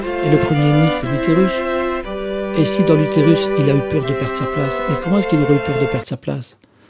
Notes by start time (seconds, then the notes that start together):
0.00 A3 F4 C5 F5
0.53 B3 D4 D5
1.02 C4 E4 C5 E5
1.55 F4
2.02 G3 G4 B4 D5
4.02 C4 C5 E5
4.52 B3
5.01 A3 A4 F5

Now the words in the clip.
Et le premier nid, c'est l'utérus. Et si dans l'utérus, il a eu peur de perdre sa place, mais comment est-ce qu'il aurait eu peur de perdre sa place?